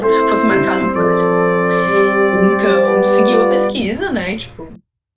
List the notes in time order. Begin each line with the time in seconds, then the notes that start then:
0.00 A3 C4 E4 C5
0.48 G3
0.94 F3 A4 D5
1.87 G3 G4
2.81 B3
3.28 F4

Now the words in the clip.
fosse marcado por isso. Então, seguiu a pesquisa, né? Tipo,